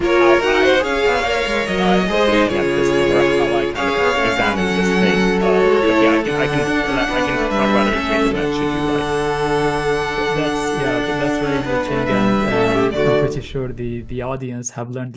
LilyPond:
<<
  \new Staff \with { instrumentName = "violin" } { \time 4/4 \tempo 4 = 144 cis''4 fis''4 f''2 | dis''2 cis''2~ | cis''4 f''2 fis''4~ | fis''4 cis''2 fis''4~ |
fis''2 e''2 | fis''1~ | fis''1~ | fis''4 e''2 d''4 | }
  \new Staff \with { instrumentName = "violin" } { \time 4/4 ais'4. c''8 cis''2~ | cis''4 c''4 gis'2~ | gis'4 cis''4. b'8 a'4~ | a'1~ |
a'4 b'2 a'4~ | a'1~ | a'1 | b'2 a'8 g'8 fis'4 | }
  \new Staff \with { instrumentName = "viola" } { \time 4/4 f'4 fis'4 gis'4 ais'4~ | ais'4 gis'8 dis'8 f'2~ | f'4 gis'4 cis'2~ | cis'4 fis'4 e'4 d'4~ |
d'2. cis'4 | d'1~ | d'1~ | d'2 cis'4 a4 | }
  \new Staff \with { instrumentName = "cello" } { \time 4/4 ais4 dis'4 cis'8 b8 ais8 gis8 | fis4 gis4 cis2~ | cis4 cis'8 b8 a8 gis8 fis4~ | fis4. gis8 a4 d4 |
d'8 cis'8 b8 a8 g4 a4 | d1~ | d2 d'4. cis'8 | b8 a8 g4 a4 d4 | }
>>